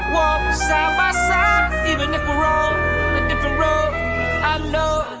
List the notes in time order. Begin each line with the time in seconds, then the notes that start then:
0.00 G#5
0.59 G5
1.13 F5
1.70 D#5
2.00 D5
3.91 E5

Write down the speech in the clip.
walk side by side, even if we're on a different road. I know,